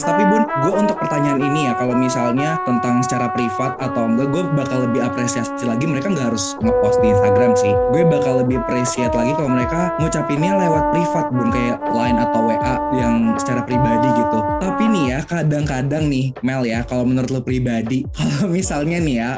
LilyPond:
\new Staff \with { instrumentName = "trombone" } { \time 4/4 \tempo 4 = 127 d'4 e'8 dis'8 e'4 fis'4 | e'4 fis'2. | cis'1~ | cis'2 b2~ |
b2 e'4 dis'4 | e'2 d'2 | cis'4 d'2. | cis'4 d'2 cis'4 | }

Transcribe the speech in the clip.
Tapi Bun, gue untuk pertanyaan ini ya, kalau misalnya tentang secara privat atau enggak, gue bakal lebih apresiasi lagi mereka nggak harus ngepost di Instagram sih. Gue bakal lebih appreciate lagi kalau mereka ngucapinnya lewat privat Bun, kayak line atau WA yang secara pribadi gitu. Tapi nih ya, kadang-kadang nih Mel ya, kalau menurut lo pribadi, kalau misalnya nih ya